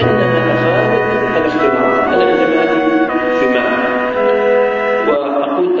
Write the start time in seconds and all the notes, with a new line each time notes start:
0.00 B2 F#4 B4 D#5
1.02 B3
1.57 E5
2.06 A#3 C#5 F#5
3.08 B3 B4 D#5
4.11 G#3 B3 E5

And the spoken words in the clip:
أنها أفادت الاختلاط. أنا عندما أتي بماء وأقول